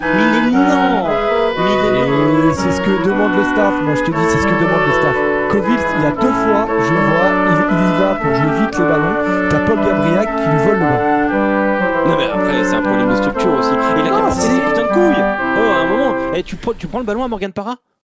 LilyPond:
<<
  \new Staff \with { instrumentName = "flute" } { \time 4/4 \tempo 4 = 117 gis''4 fis''4 e''4 dis''4 | cis''2 b'2 | cis''4 d''8 cis''8 b'2 | a'4 cis''4 d''4 e''4~ |
e''4 d''2 e''4~ | e''4 fis''4 b'4 c''4 | d''8 c''8 b'4 c''2 | d''2 c''2 | }
  \new Staff \with { instrumentName = "oboe" } { \time 4/4 b'4 ais'4 b'2~ | b'4 ais'4 fis'4. gis'8 | a'2. gis'4 | e'4 a'2 b'4 |
a'8 g'8 fis'4 a'4 b'4 | a'2 g'2 | a'4 g'8 f'8 e'2 | a'4 g'2. | }
  \new Staff \with { instrumentName = "clarinet" } { \time 4/4 dis'4 cis'4 gis'4 fis'4 | gis'8 e'8 cis'8 d'16 e'16 d'2 | e'4 fis'2 e'8 d'8 | cis'4 e'4 d'2 |
cis'4 d'2. | cis'4 d'2 e'4 | d'2 c'2~ | c'4 b4 e'2 | }
  \new Staff \with { instrumentName = "bassoon" } { \time 4/4 e4 fis4 gis8 ais8 b4 | e4 fis4 b,4 b4 | a8 g8 fis8 e8 d4 e4 | a,4 a8 g8 fis4 gis4 |
a4 d4 fis4 g4 | a4 d4 g4 fis16 e8. | fis4 g4 a4. e8 | f8 d8 g4 c2 | }
>>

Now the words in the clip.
Mais il est lent. Mais il est lent. Et c'est ce que demande le staff. Moi, je te dis, c'est ce que demande le staff. Coville, Ouais, il y a bah. deux fois, je le vois, il, il y va pour jouer vite les ballons. T'as Paul Gabriac qui lui vole le ballon. Non mais après, c'est un problème de structure aussi. Et il a qu'à porter c'est- ses putains de couilles. Oh, à un moment, eh, tu, prends- tu prends le ballon à Morgan Parra?